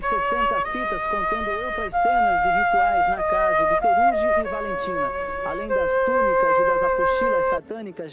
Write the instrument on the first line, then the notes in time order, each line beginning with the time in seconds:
flute
0.02 C#5
0.64 D#5
1.91 F5
3.16 D#5
3.80 F5
4.11 D#5
4.44 C#5
5.68 C5